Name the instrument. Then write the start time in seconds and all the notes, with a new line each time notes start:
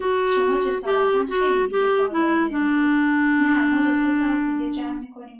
clarinet
0.00 F#4
0.84 G4
1.27 F#4
1.70 G4
2.10 E4
2.50 D4